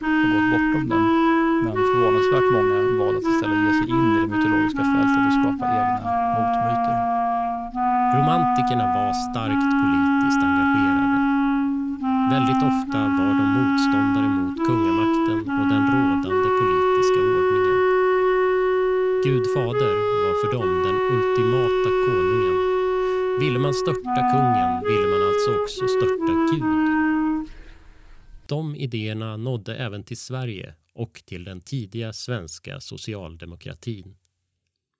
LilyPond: \new Staff \with { instrumentName = "clarinet" } { \time 4/4 \tempo 4 = 70 dis'4 e'4 fis'4.~ fis'16 e'16 | dis'8 e'8 dis'8 cis'4 b8 ais4~ | ais4 b2 cis'4~ | cis'2 c'4 cis'4~ |
cis'4 e'4 cis'4 fis'4~ | fis'2. gis'4 | fis'1 | b4 gis'4 fis'8 e'8 dis'4 | }